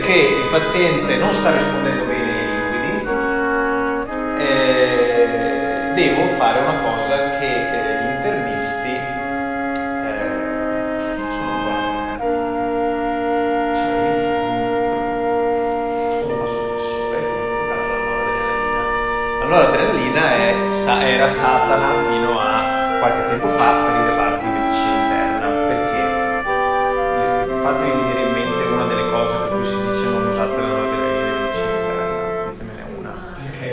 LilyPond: <<
  \new Staff \with { instrumentName = "flute" } { \time 4/4 \tempo 4 = 59 dis''2 b'4 cis''4 | dis''4 f''2.~ | f''2 dis''4 gis''4 | f''1 |
ais''1~ | ais''4 a''4 g''4 f''4 | g''4 f''4 g''8 f''8 e''4 | d''2 e''2 | }
  \new Staff \with { instrumentName = "oboe" } { \time 4/4 b'4 ais'4 gis'4 fis'4 | gis'1~ | gis'2. c''4 | ais'1 |
d''1~ | d''4 f''4 e''4 d''4 | e''4 d''2 c''4~ | c''4 b'4 c''2 | }
  \new Staff \with { instrumentName = "clarinet" } { \time 4/4 gis'4 dis'2 cis'4 | dis'4 cis'2.~ | cis'2 dis'2 | d'1 |
f'1 | g'4~ g'16 f'8. c''8 ais'8 a'4 | e'4 a'4 g'2 | a'4 g'2 a'4 | }
  \new Staff \with { instrumentName = "bassoon" } { \time 4/4 gis4 g4 gis4 ais4 | c'4 cis'2 cis4~ | cis4 cis'4 c'4 gis4 | ais1~ |
ais1 | g4 a8 ais8 c'4 d'4 | cis'4 d'8 c'8 b4 c'4 | f4 g4 c'4 f4 | }
>>